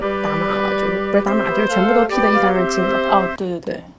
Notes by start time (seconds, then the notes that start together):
0.00 G3 G4 B4 D5
1.24 C4 C5 E5
1.48 B3
1.67 A3 A4 F5
2.08 B3 G4 D5 G5
2.33 F5
2.53 C4 C5 E5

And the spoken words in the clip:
打码了，就是不是打码，就是全部都 P 的一干二净的。哦，对对对，